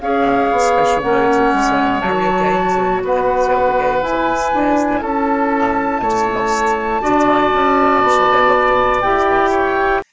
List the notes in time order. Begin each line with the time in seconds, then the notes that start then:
0.00 C#4 G#4 C#5 F5
0.51 B3
1.01 A#3 C#4 F#5
1.52 G#3
1.99 F#3 F#4 A5
3.02 B3 B4 F#5
4.01 E4 G#5
4.53 D4
5.01 C#4 A4 A5
6.01 A3 C#5
7.01 D4 F#4 D5
7.53 C#4
8.03 B3
9.01 E4 G4 G5
9.50 C#5